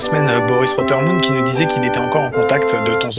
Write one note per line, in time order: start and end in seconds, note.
0.00 0.77 B3
0.00 0.77 D4
0.00 2.30 G4
0.00 0.77 D5
0.77 1.54 C4
0.77 1.53 C4
0.77 1.54 E5
1.53 2.30 B3
1.53 2.31 D4
1.53 2.32 G5
2.30 3.07 A3
2.30 3.08 C4
2.30 3.07 A4
2.30 3.08 F5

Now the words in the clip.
semaines, Boris Rottermoon qui nous disait qu'il était encore en contact de temps